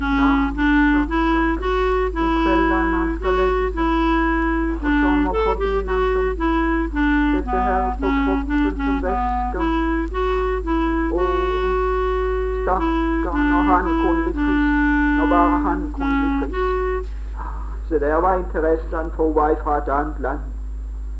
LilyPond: \new Staff \with { instrumentName = "clarinet" } { \time 4/4 \tempo 4 = 113 cis'4 d'4 e'4 fis'4 | e'2 fis'4 e'4~ | e'4 d'4 a'8 g'8 fis'4 | e'4 d'4 b4 cis'4 |
d'8 cis'8 b4 e'4 fis'4 | e'4 fis'2. | e'4 d'4 e'4 d'4~ | d'2 cis'4 fis'4 | }